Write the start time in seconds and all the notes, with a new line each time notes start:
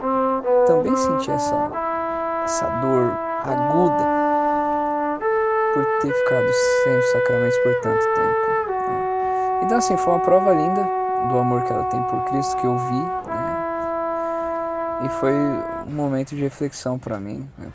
0.00 C4
0.42 B3
0.84 C4
1.26 D4
1.73 E4
3.48 D4
5.20 A4
6.08 B4
7.83 A4
8.67 F#4
13.26 E4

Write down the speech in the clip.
também sentir essa, essa dor aguda por ter ficado sem os sacramentos por tanto tempo. Né? Então, assim, foi uma prova linda do amor que ela tem por Cristo que eu vi, né? E foi um momento de reflexão para mim, né?